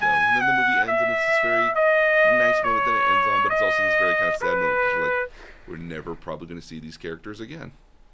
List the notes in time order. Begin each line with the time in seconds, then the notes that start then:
0.00 G#5
0.40 F#5
0.87 E5
1.75 D#5
2.63 C#5
3.49 D#5
4.41 B4